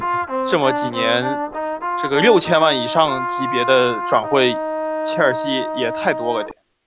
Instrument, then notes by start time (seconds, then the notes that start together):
trombone
0.00 F4
0.28 C4
0.62 D4
0.92 C4
1.20 D4
1.53 D#4
1.81 F4
2.13 D4
2.44 D#4
3.06 F4
4.22 D#4